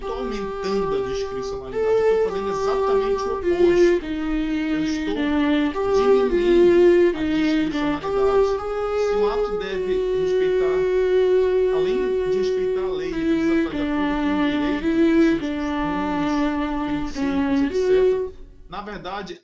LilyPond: \new Staff \with { instrumentName = "viola" } { \time 4/4 \tempo 4 = 105 g'2. a'4 | g'2 f'4 dis'4~ | dis'4 d'4 g'4 f'4~ | f'8 dis'4 d'8 g'4 gis'4~ |
gis'4 fis'2.~ | fis'2. e'4 | d'2 e'4 d'4~ | d'2 cis'4 fis'4 | }